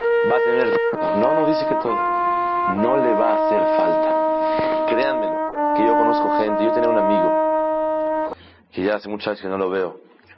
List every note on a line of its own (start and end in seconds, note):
0.00 0.92 A#4
0.93 1.85 D#4
1.86 2.76 F4
2.76 5.53 D#4
5.53 6.46 D4
6.46 8.30 D#4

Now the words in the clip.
va a tener... No, no dice que todo. No le va a hacer falta. Créanmelo, que yo conozco gente, yo tenía un amigo, que ya hace muchos años que no lo veo,